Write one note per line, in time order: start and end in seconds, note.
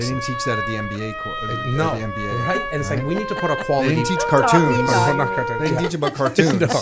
0.00 0.98 C#5
0.98 1.97 D#5
1.98 2.96 C#5
2.98 3.95 C5
3.95 5.91 A#4